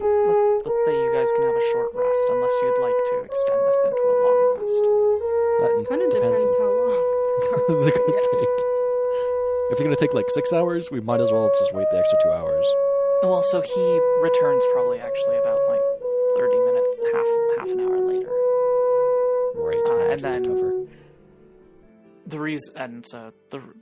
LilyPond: \new Staff \with { instrumentName = "horn" } { \time 4/4 \tempo 4 = 92 gis'4 ais'2 b'4~ | b'4 cis''4 b'4 gis'4 | ais'4 b'2.~ | b'1~ |
b'4 cis''4 dis''4 cis''4~ | cis''4 b'2 cis''4~ | cis''8 b'4. ais'4 fis'4 | b'2 ais'4 fis'4 | }